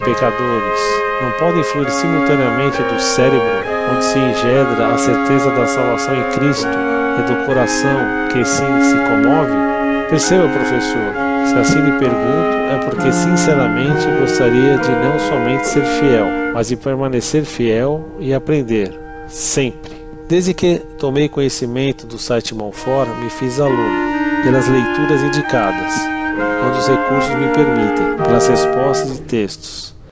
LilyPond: <<
  \new Staff \with { instrumentName = "trumpet" } { \time 4/4 \tempo 4 = 66 dis''2 f''4 g''4 | gis''4 f''2~ f''16 fis''8.~ | fis''16 gis''8 fis''8 f''4 dis''4 fis''8.~ | fis''16 f''4 dis''4 f''4 fis''8.~ |
fis''16 f''2 g''4.~ g''16~ | g''1~ | g''2 ais''4 gis''4 | g''4 f''2 dis''4 | }
  \new Staff \with { instrumentName = "flute" } { \time 4/4 c''2 cis''2 | dis''4 cis''2.~ | cis''16 gis'2.~ gis'8.~ | gis'2.~ gis'16 fis'8.~ |
fis'16 b'4 ais'2~ ais'8.~ | ais'1~ | ais'1~ | ais'4 c''4 ais'8 gis'8 g'4 | }
  \new Staff \with { instrumentName = "clarinet" } { \time 4/4 gis'2. ais'4 | gis'2.~ gis'16 cis'8.~ | cis'16 dis'4 cis'2 dis'8.~ | dis'16 cis'4 c'4 d'4 dis'8.~ |
dis'4~ dis'16 d'4 dis'4.~ dis'16~ | dis'1~ | dis'2 f'8 dis'8 f'4 | dis'4. d'16 c'16 d'4 ais4 | }
  \new Staff \with { instrumentName = "double bass" } { \time 4/4 gis2 cis'4 c'8 ais8 | c'4 cis'4.~ cis'16 c'8 ais8.~ | ais16 c'4 cis'2 c'8.~ | c'16 cis'4 gis4 f4 dis8.~ |
dis16 ais8 gis8 ais4 dis4.~ dis16~ | dis1~ | dis4 dis'4 d'2 | dis'4 gis4 ais4 dis4 | }
>>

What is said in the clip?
pecadores não podem fluir simultaneamente do cérebro, onde se engedra a certeza da salvação em Cristo, e do coração, que sim se comove? Perceba, professor, se assim lhe pergunto, é porque sinceramente gostaria de não somente ser fiel, mas de permanecer fiel e aprender, sempre. Desde que tomei conhecimento do site Monfort, me fiz aluno, pelas leituras indicadas, quando os recursos me permitem, pelas respostas e textos,